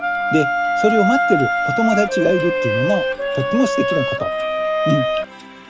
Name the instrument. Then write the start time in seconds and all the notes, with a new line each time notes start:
clarinet
0.00 F5
2.08 C5
3.18 C#5
4.19 D#5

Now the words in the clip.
で、それを待ってるお友達がいるっていうのも、とっても素敵なこと。うん。今